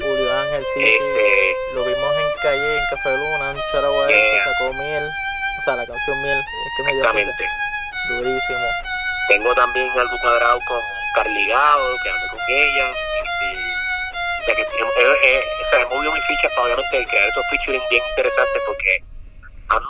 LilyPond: \new Staff \with { instrumentName = "violin" } { \time 4/4 \tempo 4 = 102 d''4 c''2 d''4 | f''4 g''4 dis''4 f''4 | g''2 gis''4 ais''4 | gis''4. fis''8 f''4 fis''4 |
gis''4 fis''4 gis''2 | fis''4 f''4 dis''8 f''8 fis''4 | f''8 dis''8 cis''4 dis''4 f''4 | dis''8 f''16 fis''16 f''4 dis''4 cis''4 | }